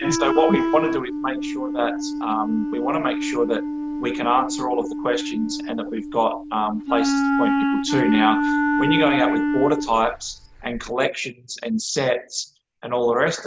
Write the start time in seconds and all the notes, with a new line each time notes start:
0.00 E4
1.00 D4
6.86 C#4
7.86 D4